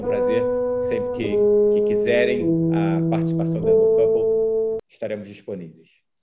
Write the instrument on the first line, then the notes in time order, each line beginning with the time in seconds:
tuba
0.02 B3
1.22 G#3
2.39 E3
3.62 A3